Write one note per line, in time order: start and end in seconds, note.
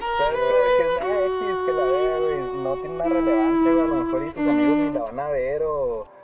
0.00 0.33 A#4
0.33 1.01 B4
1.01 3.03 F#4
3.03 4.34 E4
4.34 5.02 D4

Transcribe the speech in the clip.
¿Sabes? Como dije, nah, X, que la vea, güey, no tiene una relevancia, güey, a lo mejor y sus amigos ni la van a ver, o,